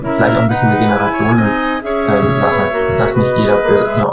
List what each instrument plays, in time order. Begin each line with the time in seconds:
0.00 bassoon C#4, clarinet E4, oboe A#4, flute E5
0.45 clarinet D#4, bassoon D#4, oboe B4, flute F#5
0.91 bassoon E4, clarinet E4, flute G#5
1.12 oboe C#5
1.36 bassoon C4, clarinet D#4, oboe D#5
1.81 bassoon C#4, clarinet G#4, oboe C#5, flute E5
2.49 bassoon B3
2.70 bassoon A#3, clarinet F#4
3.14 bassoon B3, oboe B4, flute D#5
3.62 bassoon A#3, clarinet G#4
3.84 bassoon G#3, flute E5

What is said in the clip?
vielleicht auch ein bisschen eine Generationensache, ähm, dass nicht jeder für so eine